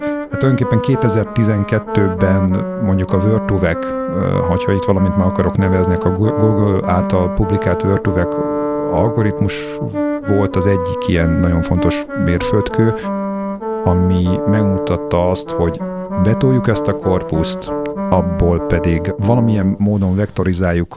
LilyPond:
\new Staff \with { instrumentName = "bassoon" } { \time 4/4 \tempo 4 = 97 d'8 cis'8 b8 a8 gis4 a8 g8 | fis4 g4 c'4 b4 | g4 a4 d4 g4 | a4 d2. |
d'8 cis'8 b4 cis'4 d'8 cis'8 | b8 a8 g4 a4 d4~ | d4 e8 fis8 g4 d8 e8 | fis8 d8 g4 d4 g,4 | }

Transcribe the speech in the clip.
hát tulajdonképpen 2012-ben mondjuk a Word2Vec, ö, hogyha itt valamit meg akarok nevezni, a Google által publikált Word2Vec algoritmus volt az egyik ilyen nagyon fontos mérföldkő, ami megmutatta azt, hogy betoljuk ezt a korpuszt, abból pedig valamilyen módon vektorizáljuk